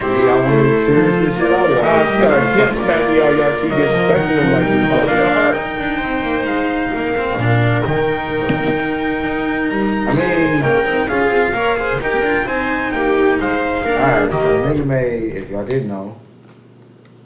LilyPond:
<<
  \new Staff \with { instrumentName = "trumpet" } { \time 4/4 \tempo 4 = 130 c''2. d''4 | dis''4 f''4 d''2 | dis''4 fis''4 g''4 f''4 | g''2 f''2~ |
f''4 g''2.~ | g''4 ais''4 gis''4 g''4 | f''2 g''4 gis''4 | g''4 f''2 dis''4 | }
  \new Staff \with { instrumentName = "viola" } { \time 4/4 g'4 a'2 ais'4~ | ais'4 c''4 ais'2~ | ais'1~ | ais'4 c''2 ais'4~ |
ais'1~ | ais'2 c''4 ais'4 | gis'4 cis''8 c''8 ais'4 c''4 | g'4 c''4 ais'8 gis'8 g'4 | }
  \new Staff \with { instrumentName = "cello" } { \time 4/4 e'2 f'2 | g'4 f'2. | ais4 dis'2 d'4 | dis'2.~ dis'8 c'8 |
d'4 dis'2.~ | dis'2. cis'8 dis'8 | f'4 ais'8 gis'8 g'8 f'8 dis'4~ | dis'2 d'4 ais4 | }
  \new Staff \with { instrumentName = "double bass" } { \time 4/4 c'4 a4 f4 ais4 | a8 g8 a4 ais2 | fis8 f8 dis8 f8 g8 dis8 ais4 | dis'8 d'8 c'8 ais8 gis4 ais4 |
ais,4 dis2. | dis'4 g4 gis4 ais8 c'8 | cis'8 c'8 ais4 dis'8 d'8 c'4 | ais4 gis4 ais4 dis4 | }
>>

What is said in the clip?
Do y'all want to serious this shit out? or y'all I start pimp fun? smacking y'all. Y'all keep disrespecting them like this, Follow dog. your heart. Nah, I'm following the pod. What's up? I mean, Pod is your heart. Alright, so the nigga made, if y'all didn't know,